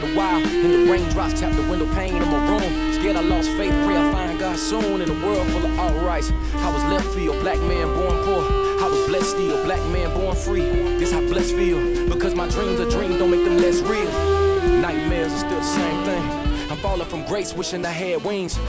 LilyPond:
\new Staff \with { instrumentName = "viola" } { \time 4/4 \tempo 4 = 115 dis'4 f'4 dis'2 | d'4 dis'2 d'4 | dis'1~ | dis'8 d'4 g'2~ g'8~ |
g'1 | f'1 | ais4 f'4. g'16 gis'16 g'4 | f'8 dis'8 d'2. | }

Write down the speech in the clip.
the wild, and the raindrops tap the window pane in my room. Scared I lost faith, pray I find God soon. In a world full of outrights, I was left field, black man born poor. I was blessed still, black man born free. This how blessed feel, because my dreams are dreams don't make them less real. Nightmares are still the same thing. I'm falling from grace, wishing I had wings.